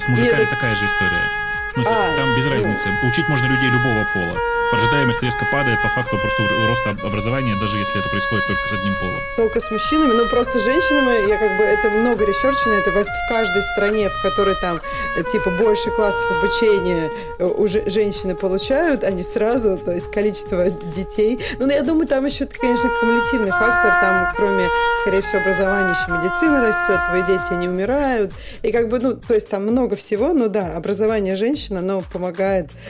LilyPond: \new Staff \with { instrumentName = "oboe" } { \time 4/4 \tempo 4 = 69 gis'2 ais'4 gis'4~ | gis'4 ais'4 gis'4 c''4 | cis''2. dis''4 | c''4 gis'4 cis''4 f''4 |
dis''4 cis''8 b'8 ais'2 | gis'1~ | gis'2 ais'4 f'4 | ais'4 gis'8 fis'8 f'2 | }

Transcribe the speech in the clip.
С мужиками Нет, это- такая же история. Смысле, А, там без ну. разницы. Учить можно людей любого пола. Рождаемость резко падает по факту просто роста об- образования, даже если это происходит только с одним полом. Только с мужчинами, ну просто с женщинами, я как бы, это много ресерчено, это в каждой стране, в которой там, э, типа, больше классов обучения э, уже женщины получают, они сразу, то есть количество детей. Ну, я думаю, там еще, конечно, кумулятивный фактор, там, кроме, скорее всего, образования, еще медицина растет, твои дети не умирают, и как бы, ну, то есть там много всего, но да, образование женщин, оно помогает